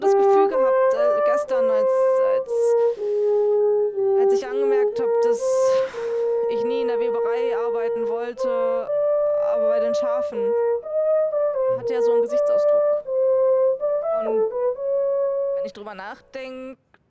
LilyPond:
\new Staff \with { instrumentName = "horn" } { \time 4/4 \tempo 4 = 122 g'4 c''4 d''4 c''4~ | c''4 ais'4 gis'2 | g'4 gis'4 ais'4 c''4 | ais'1~ |
ais'4 c''4 d''2~ | d''4 ais'4 dis''4 d''8 c''8 | ais'4 d''4. c''4. | d''8 e''8 a'8 b'8 cis''2 | }